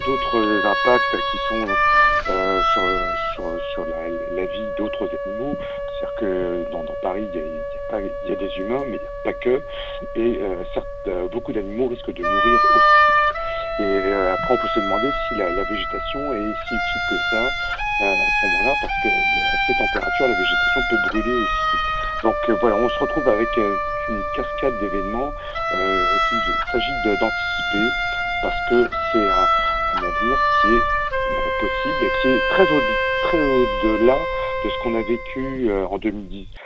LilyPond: \new Staff \with { instrumentName = "oboe" } { \time 4/4 \tempo 4 = 54 cis''4. d''8 e''4 cis''4~ | cis''1~ | cis''2. d''4 | e''2. f''4 |
gis''4 g''4 f''4 dis''4 | d''2. e''4 | f''2 e''4 d''4 | c''1 | }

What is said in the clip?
d'autres impacts qui sont euh, sur, la, vie d'autres animaux. C'est-à-dire que dans, Paris, il y, a, des humains, mais il n'y a pas que. Et beaucoup d'animaux risquent de mourir aussi. Et euh, après, on peut demander si la, végétation est si utile que ça euh, à ce moment-là, parce que à ces températures, la végétation peut brûler aussi. Donc euh, voilà, on se retrouve avec une cascade d'événements qu'il s'agit d'anticiper, parce que c'est un, un, avenir qui est possible et qui est très au très au-delà de ce qu'on a vécu euh, en, 2010,